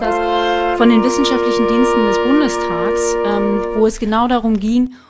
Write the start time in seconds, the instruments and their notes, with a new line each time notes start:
0.00 bassoon A3, clarinet F4, oboe C5, flute F5
0.77 bassoon A#3, oboe A#4, flute D5